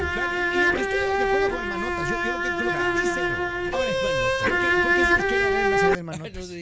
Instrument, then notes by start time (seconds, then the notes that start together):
cello
0.00 F4
0.76 G4
1.50 F4
3.72 C5
4.49 F4
5.19 G4